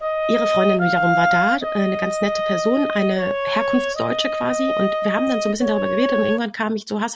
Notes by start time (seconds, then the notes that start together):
0.00 D#5
0.78 F5
1.60 D#5
3.16 C#5
3.95 D#5
5.59 C#5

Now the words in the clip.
ihre Freundin wiederum war da, äh, eine ganz nette Person, eine Herkunftsdeutsche quasi. Und wir haben dann so ein bisschen darüber geredet und irgendwann kam ich so, hast